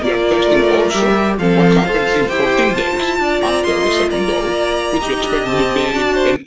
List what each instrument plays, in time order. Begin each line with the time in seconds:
0.00 cello A#3, viola F4, violin A#4 D5
0.45 cello A3
0.89 cello G3, viola G4, violin E5
1.38 cello F3, viola C4, violin A4 F5
1.82 cello F4, viola A4, violin C5
2.29 cello E4, viola G4, violin G5
2.70 cello F4, viola F4, violin A5
2.98 cello E4
3.19 cello D4, violin D5
3.41 cello C4, violin A#5
3.63 cello A#3, violin D#5 C6
3.86 cello A3
4.10 cello A#3, violin D5 A#5
4.99 cello D#4, viola G4, violin D#5
5.26 cello D4
5.45 cello C4, violin A5
5.93 cello D4, viola F#4, violin D5
6.14 violin C5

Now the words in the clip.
We are testing also what happens in 14 days after the second dose, which we expect will be an